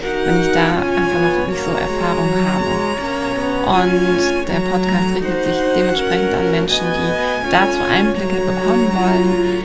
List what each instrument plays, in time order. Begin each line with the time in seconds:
0.00 cello D#4, viola F#4, violin A#4 F#5
0.71 cello C#4, viola F4, violin C#5
0.78 violin G#5
1.13 cello B3
1.47 cello A#3, viola F#4, violin A#5
1.88 cello G#3
2.25 cello F#3
2.60 cello G#3
2.98 cello A#3, viola C#4
3.35 cello B3
3.70 cello C#4, viola F4, violin G#5
4.46 cello F#3, viola F#4, violin A#5
5.19 cello D#4, violin C5 F#5
5.93 cello C#4, violin A#4
6.68 cello B3, violin D#5 G#5
7.42 cello C#4, viola F4, violin C#5
8.15 cello F#3, viola F#4, violin A#5
8.96 viola F4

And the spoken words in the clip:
wenn ich da einfach noch nicht so Erfahrung habe? Und der Podcast richtet sich dementsprechend an Menschen, die dazu Einblicke bekommen wollen